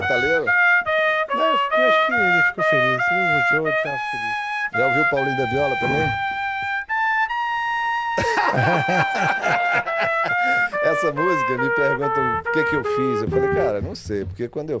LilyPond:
\new Staff \with { instrumentName = "trumpet" } { \time 4/4 \tempo 4 = 140 fis''4 f''4 dis''4 cis''4 | dis''4 f''4 dis''4 f''4~ | f''8 dis''8 gis''2 f''4 | g''1 |
a''4 ais''2. | g''2 f''4 e''4 | f''4 d''4 c''4 ais'4 | a'4 ais'4 gis'4 g'4 | }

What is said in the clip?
metaleiro? Não, ficou, acho que ele ficou feliz. O Joe tá feliz. Já ouviu o Paulinho da Viola também? Essa música me perguntam o que que eu fiz. Eu falei, cara, não sei, porque quando eu